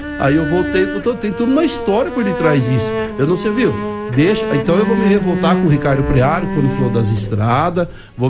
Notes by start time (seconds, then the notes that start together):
0.00 D4
1.05 A#3
2.07 B3
2.58 A3
3.09 G#3
4.15 A3
4.65 G3
5.18 F#3
5.70 D3
6.20 G3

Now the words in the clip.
Aí eu voltei, tem tudo uma história por detrás disso. Eu não sei, viu? Deixa, então eu vou me revoltar com o Ricardo Preário, quando falou das estradas, vou